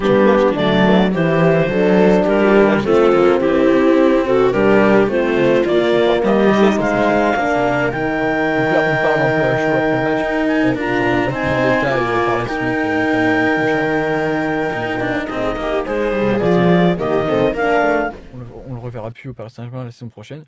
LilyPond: <<
  \new Staff \with { instrumentName = "clarinet" } { \time 4/4 \tempo 4 = 106 g'4 d''4 c''2 | ais'4 a'4 g'4. a'8 | ais'4 c''4 d''4 dis''4 | f''2 g''2~ |
g''2~ g''8 gis''8 ais''4 | gis''2 g''2~ | g''2. dis''4 | c''4 d''4 dis''4 f''4 | }
  \new Staff \with { instrumentName = "viola" } { \time 4/4 d'2 g'4 a'4 | g'4 f'4 e'4. fis'8 | g'4 f'2 g'4 | c''4 ais'2.~ |
ais'1 | c''4 d''4 ais'2~ | ais'2. gis'8 g'8 | gis'2 g'8 a'8 ais'4 | }
  \new Staff \with { instrumentName = "horn" } { \time 4/4 b4 a4 e'4 d'4~ | d'4 c'2. | d'4 c'4 ais4. dis'8~ | dis'4 d'4 dis'2~ |
dis'2. f'4 | dis'4 f'4 dis'2~ | dis'1~ | dis'4 f'4 ais8 c'8 d'4 | }
  \new Staff \with { instrumentName = "cello" } { \time 4/4 g4 fis4 e4 fis4 | g4 a8 ais8 c'2 | g4 a4 ais4 g4 | gis4 ais4 dis2~ |
dis2 dis'4 d'4 | c'4 ais4 dis'2 | dis2 dis'8 d'8 c'8 ais8 | gis8 g8 f4 dis4 ais8 a8 | }
>>